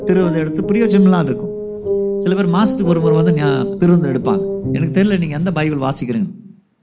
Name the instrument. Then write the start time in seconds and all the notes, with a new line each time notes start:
tuba
0.00 G#3
0.21 D#4
0.40 D#3
0.62 G#3
1.84 G3
2.61 C4
2.83 B3
3.00 A3
3.40 G3
3.81 F3
4.23 G3
4.63 C3